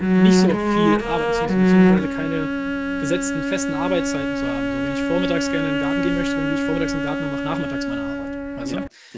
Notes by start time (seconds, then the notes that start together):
0.00 F#3
0.51 G#3
1.00 A#3
1.49 F#3
1.98 C#4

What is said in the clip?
nicht so viel arbeiten zu müssen, beziehungsweise keine gesetzten, festen Arbeitszeiten zu haben. So, wenn ich vormittags gerne in den Garten gehen möchte, dann gehe ich vormittags in den Garten und mache nachmittags meine Arbeit. Weißt ja, du?